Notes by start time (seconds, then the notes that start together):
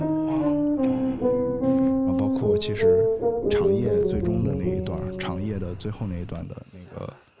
0.00 D#4
0.39 D4
0.77 C4
1.21 B3
1.60 C4
2.41 G#3
2.79 A3
3.21 A#3
3.44 G#3
3.61 G3
3.84 G#3
4.02 F#3
4.21 F3
4.41 C#3
4.64 F#3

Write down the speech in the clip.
荒漠。然后包括其实长夜最终的那一段，长夜的最后那一段的那个